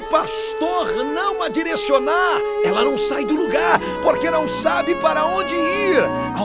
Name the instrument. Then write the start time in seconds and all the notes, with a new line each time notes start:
violin
0.00 A4
1.67 G#4
3.36 A4
3.78 B4
4.62 C#5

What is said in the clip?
pastor não a direcionar, ela não sai do lugar, porque não sabe para onde ir. A